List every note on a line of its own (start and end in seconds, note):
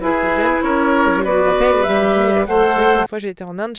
0.00 0.61 E4
0.00 1.23 E4
0.00 0.63 G#4
0.00 0.62 B4
0.62 1.23 C#4
0.62 1.24 A#4
0.62 1.23 C#5
1.24 1.86 B3
1.24 1.85 F#4
1.24 2.46 B4
1.24 1.83 D5
1.83 2.48 G3
1.83 2.46 G4
1.83 2.44 E5
2.46 3.06 A3
2.46 3.06 A4
2.46 3.06 C5
2.46 3.06 F#5